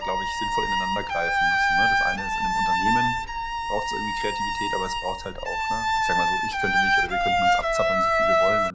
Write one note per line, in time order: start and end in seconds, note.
0.00 1.09 A#5
1.09 2.17 G5
2.17 3.26 A5
3.27 5.45 A#5
5.45 6.53 A5
6.53 7.07 G5
7.10 7.63 F5
7.63 8.70 E5